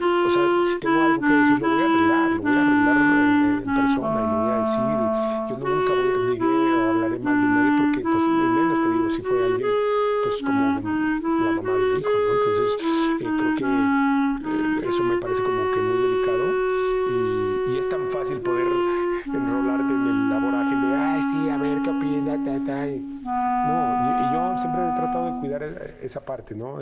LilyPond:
\new Staff \with { instrumentName = "clarinet" } { \time 4/4 \tempo 4 = 75 f'4 e'8 d'8 e'4 d'4~ | d'8 cis'8 a2 fis'4 | e'4 d'4 e'4. fis'8 | gis'4 cis'8 dis'8 e'8 fis'8 gis'4 |
e'8 dis'8 cis'4 dis'8 f'8 fis'4~ | fis'2. f'4 | cis'1~ | cis'4 b2. | }